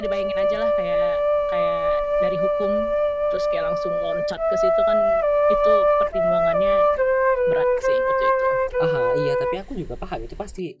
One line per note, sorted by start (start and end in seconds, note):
0.00 4.35 D5
4.36 5.22 E5
5.22 6.09 D5
6.12 6.53 E5
6.53 6.96 D5
6.97 7.36 C5
7.36 7.79 B4
7.82 8.69 C5
8.72 9.59 B4